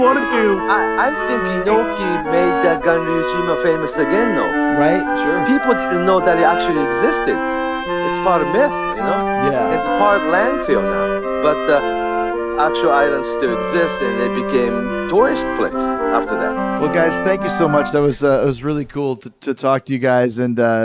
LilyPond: <<
  \new Staff \with { instrumentName = "flute" } { \time 4/4 \tempo 4 = 107 cis''2 dis''4 e''8 gis''8 | fis''4 dis''2 e''4 | fis''4 g''4 e''4 f''4 | g''2 a''2 |
g''4 f''4 dis''4 d''4 | dis''4 f''4 d''2~ | d''2. c''4 | g'4 c''4 d''2 | }
  \new Staff \with { instrumentName = "oboe" } { \time 4/4 gis'4 a'2 b'4 | cis''4 b'2 a'4~ | a'4 g'2 c''4 | d''4 c''2~ c''8 d''8 |
e''8 d''8 c''2 b'4 | c''2 ais'2 | c''2 b'4 g'4 | e'4 f'8 g'8 a'4 g'8 f'8 | }
  \new Staff \with { instrumentName = "clarinet" } { \time 4/4 e'2 fis'4 e'8 dis'8 | cis'4 fis'2 e'4 | d'2 c'4 f'4~ | f'4 e'4 f'2 |
g'4 c'8 d'8 dis'8 f'8 g'4~ | g'4 f'2. | a'4 g'4. f'8 e'4 | c'8 d'8 c'2 b4 | }
  \new Staff \with { instrumentName = "bassoon" } { \time 4/4 cis'8 b8 a4 gis8 fis8 gis4 | ais4 b2 cis'4 | d'4 b4 c'4 a4 | ais4 c'4 f2 |
g4 a8 b8 c'4 g4 | c'4 a4 ais2 | fis4 g2 c4 | c'8 ais8 a8 g8 f4 g4 | }
>>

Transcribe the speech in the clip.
wanted to"? I, I think Inoki made that Ganryujima famous again, though. right? Sure. People didn't know that it actually existed. It's part of myth, you know? Yeah. and it's part landfill now. But the actual island still exists, and it became tourist place after that. Well, guys, thank you so much. That was uh, it was really cool to, to talk to you guys, and uh,